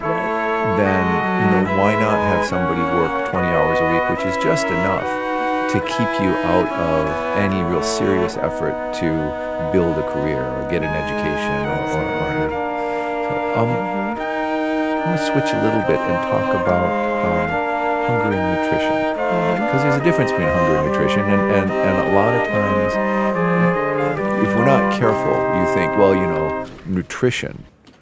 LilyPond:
<<
  \new Staff \with { instrumentName = "trumpet" } { \time 4/4 \tempo 4 = 72 cis''4 dis''4 e''8 gis''8 fis''4 | dis''4 e''4 fis''4 gis''4~ | gis''4 fis''2.~ | fis''4 gis''4 fis''4 f''4~ |
f''4 g''2. | f''2 g''4 f''4 | dis''4 d''4 dis''2 | d''8 dis''16 f''16 d''4 c''2 | }
  \new Staff \with { instrumentName = "saxophone" } { \time 4/4 a'2 b'4 cis''4 | b'4. ais'8 b'2 | cis''2 b'2~ | b'2 ais'2~ |
ais'2. c''4~ | c''4 ais'2 c''8 d''8 | g'8 c''4 b'8 g'4 c''4~ | c''4 b'4 g'2 | }
  \new Staff \with { instrumentName = "trombone" } { \time 4/4 e'4 fis'4 e'8 dis'8 cis'4 | fis'4 e'4 fis'4 e'4~ | e'2 dis'2~ | dis'2. d'4~ |
d'4 dis'2.~ | dis'4 d'4 dis'4. d'8 | dis'8 f'8 g'4 dis'8 d'8 c'8 dis'8 | gis'4 g'8 f'8 dis'2 | }
  \new Staff \with { instrumentName = "cello" } { \time 4/4 a4 gis8 fis8 gis4 ais4 | b4 cis'4 dis'4 e'8 dis'8 | cis'8 b8 a4 b2~ | b4 gis4 dis4 ais4~ |
ais4 dis'4 d'4 c'4 | gis4 ais4 dis'4 a8 b8 | c'4 g4 c'8 ais8 gis8 g8 | f8 d8 g4 c2 | }
>>